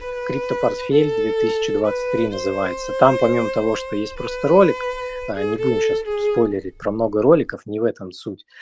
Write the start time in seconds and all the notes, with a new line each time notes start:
0.00 B4
0.91 A4
1.84 B4
2.30 C5
4.16 B4
5.35 G#4
5.58 A4
6.05 G#4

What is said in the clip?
Криптопортфель 2023 называется. Там помимо того, что есть просто ролик, а, не будем сейчас тут спойлерить про много роликов, не в этом суть.